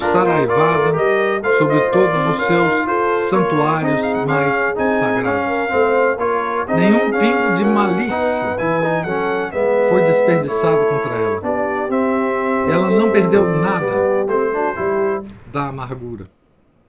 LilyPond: <<
  \new Staff \with { instrumentName = "trumpet" } { \time 4/4 \tempo 4 = 126 ais'8 c''8 d''4 dis''4 f''8 dis''8 | d''4 f''4 c''4 cis''4 | dis''8 f''16 fis''16 f''4 gis''4 f''4~ | f''4 cis''4 dis''4 f''4 |
fis''2 gis''4 fis''4 | e''2 cis''2 | d''4 e''2. | d''2 c''2 | }
  \new Staff \with { instrumentName = "horn" } { \time 4/4 f'4 ais'2 c''4~ | c''8 ais'16 a'16 ais'4 a'4 ais'4 | gis'2.~ gis'8 ais'8 | c''4 ais'4 gis'2 |
fis'4 b'2 a'4 | b'2 a'2 | g'2. a'4~ | a'4 g'4. fis'8 g'4 | }
  \new Staff \with { instrumentName = "trombone" } { \time 4/4 d'8 dis'8 f'4 g'4 f'4~ | f'1 | dis'4 cis'4 dis'4 cis'4 | c'4 f'4 dis'4 cis'4~ |
cis'4 dis'4 e'8 dis'8 cis'4 | b2 e'2 | d'4 c'2.~ | c'4 b4 c'8 d'8 e'4 | }
  \new Staff \with { instrumentName = "tuba" } { \time 4/4 ais4. a8 g4 a4 | ais8 c'8 cis'8 dis'8 f'4 ais4 | c'4 cis'4 c'4 cis'4 | a4 ais4 c'4 cis'4 |
ais4 b4 e4 fis4 | gis2 a2 | b4 c'4. b8 a8 g8 | f4 g4 a4 g4 | }
>>